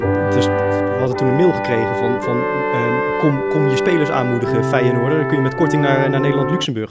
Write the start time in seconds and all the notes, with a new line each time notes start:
0.00 G2 B3 D4 G4
1.09 G3 D4 G4 B4
2.21 F#3 A4 C5
3.32 G3 G4 B4
4.41 C3 E4 A4
5.53 D3 D4 F#4
6.12 C4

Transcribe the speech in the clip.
dus, we hadden toen een mail gekregen van, van ehm, kom, kom je spelers aanmoedigen, Feyenoorder. Dan kun je met korting naar, naar Nederland-Luxemburg.